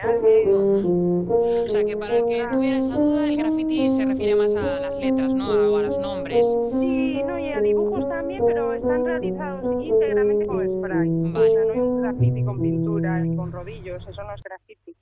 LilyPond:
\new Staff \with { instrumentName = "tuba" } { \time 4/4 \tempo 4 = 143 ais8 a8 g4 f4 ais4 | gis4 ais4 c'4 d'4 | dis'4 c'4 gis4 cis'4 | c'4 gis4 cis'4 ais4 |
c'4 cis'4 gis4 cis'4 | ais4 b4 fis4 b8 a8 | gis4 fis4 e4 a4 | b4 b,4 e2 | }